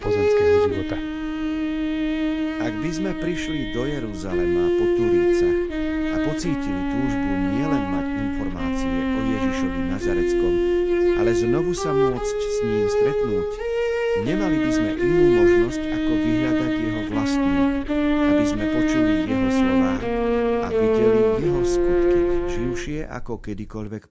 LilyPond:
\new Staff \with { instrumentName = "viola" } { \time 4/4 \tempo 4 = 84 gis'4 dis'2.~ | dis'2 f'2 | dis'4 cis'2. | c'2 f'2~ |
f'8 g'8 gis'2 ais'4 | dis'4 f'4 dis'2 | cis'4 d'4 dis'4 c'4 | ais4 a4 f2 | }